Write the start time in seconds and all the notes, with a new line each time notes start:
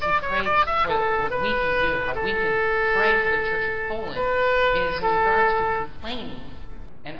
0.00 D5
0.21 C#5
0.44 D5
0.65 E5
0.88 A4
1.30 B4
2.14 A4
4.15 B4
5.02 A4